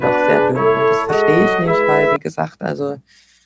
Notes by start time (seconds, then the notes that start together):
0.00 B3 D4 F#4 B4
0.27 G#4
0.54 A3 E4 A4 C#5
1.08 G#3 F#4 D#5
1.39 F#3
1.64 G#3 E4 B4 E5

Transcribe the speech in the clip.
doch sehr dünn. Und das verstehe ich nicht, weil, wie gesagt, also